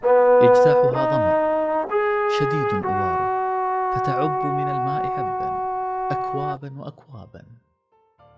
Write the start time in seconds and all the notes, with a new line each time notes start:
0.03 B3
0.93 D#4
1.90 G#4
2.83 F#4